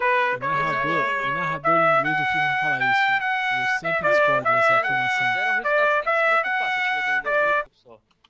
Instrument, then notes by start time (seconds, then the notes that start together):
trumpet
0.00 B4
0.41 C#5
1.63 E5
2.04 F#5
2.80 G5
3.20 F#5
3.83 E5
4.02 D5
4.44 E5
4.83 F#5
5.63 D5
6.05 E5
6.43 F#5
7.24 D5